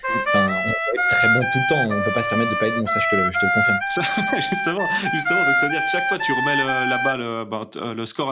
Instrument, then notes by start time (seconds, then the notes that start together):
trumpet
0.03 C5
0.25 D5
0.48 E5
0.96 F5
1.40 G5
1.89 D5
2.85 E5
3.33 F5
3.80 G5
4.78 A5
5.03 G5
5.25 F5
5.69 G5
6.18 A5
6.66 G5